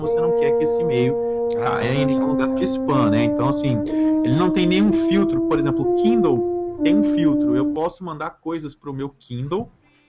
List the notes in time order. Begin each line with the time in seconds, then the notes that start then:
0.01 A#3
1.93 C4
2.89 D4
3.88 D#4
4.87 E4
5.82 F4
6.77 D4